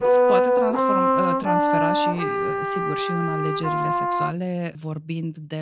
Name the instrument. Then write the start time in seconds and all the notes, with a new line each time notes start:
trombone
0.00 B3
0.75 C4
1.43 D4
2.18 G4
3.63 F4